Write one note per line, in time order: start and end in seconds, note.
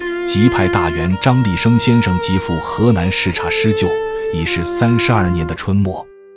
0.00 1.10 F4
1.10 3.32 A#4
3.35 4.45 A4
4.45 5.56 F4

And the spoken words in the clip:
即派大员张立生先生即赴河南视察施救。已是三十二年的春末，